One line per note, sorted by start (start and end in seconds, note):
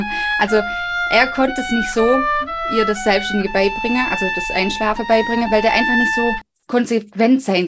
0.00 0.47 G#5
0.47 1.46 F5
1.46 1.96 F#5
1.96 2.46 D5
2.46 2.94 E5
2.94 3.44 F#5
3.45 4.94 A5
4.95 5.44 A#5
5.44 6.41 A5